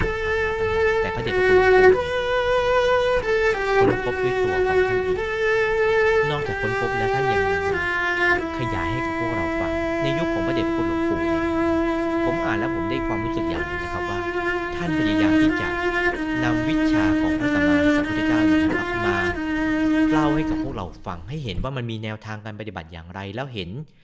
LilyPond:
\new Staff \with { instrumentName = "cello" } { \time 4/4 \tempo 4 = 93 a'2 fis'4 b'4~ | b'4 a'8 g'8 fis'2 | a'2 g'2 | f'4 e'2.~ |
e'1~ | e'4 f'2 dis'4 | f'4 dis'2 d'4 | dis'4 f'4 dis'2 | }